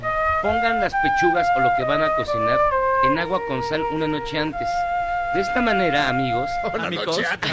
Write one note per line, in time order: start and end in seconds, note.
0.02 0.43 D#5
0.43 0.88 F5
0.92 1.35 G5
1.35 1.79 F5
1.79 2.25 D#5
2.27 2.71 D5
2.71 3.14 C5
3.14 4.49 A#4
4.52 6.77 F5